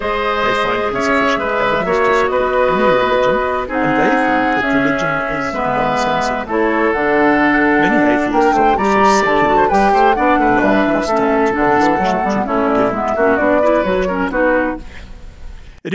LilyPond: <<
  \new Staff \with { instrumentName = "flute" } { \time 4/4 \tempo 4 = 130 dis''2 e''2~ | e''4 dis''2. | fis''2 e''2~ | e''2 cis''4 fis''4~ |
fis''2 g''4 ais''4 | a''4 g''4 fis''4 e''4~ | e''4 fis''2 cis''8 d''8 | e''4 d''4 cis''4 b'4 | }
  \new Staff \with { instrumentName = "oboe" } { \time 4/4 c''2 cis''4 b'4 | cis''4 b'2. | gis'1 | b'2 a'2~ |
a'2 ais'8 c''8 d''4~ | d''8. c''16 b'8 c''8 d''8 b'4. | a'2. e'4~ | e'8 fis'4 b'4 ais'8 fis'4 | }
  \new Staff \with { instrumentName = "clarinet" } { \time 4/4 gis'1 | fis'1 | dis'2 cis'2 | b2 e'4 d'4~ |
d'2. g'4~ | g'8 fis'8 g'4 d'2 | cis'4 d'4 a8 b8 cis'4 | b8 cis'8 d'8 e'8 fis'8 cis'8 dis'4 | }
  \new Staff \with { instrumentName = "bassoon" } { \time 4/4 gis2 cis'4 gis4 | ais4 b2. | c'2 cis'2 | gis2 a4 d4~ |
d4 d'4 ais8 a8 g4 | d4 g8 a8 b8 a8 g8 e8 | a4 d8 e8 fis8 g8 a4 | gis8 ais8 b4 fis4 b4 | }
>>